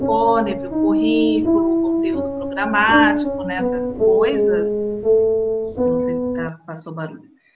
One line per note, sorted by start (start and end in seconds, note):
0.00 0.71 C#4
0.71 1.43 D#4
1.45 2.14 E4
2.14 2.86 C#4
2.91 3.23 D4
3.23 3.58 C#4
3.58 3.95 B3
3.98 4.32 A3
4.32 5.03 G#3
5.03 5.75 A3
5.77 6.49 B3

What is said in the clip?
Konev, o currículo, o conteúdo programático, né, essas coisas. Eu não sei se ah, passou barulho.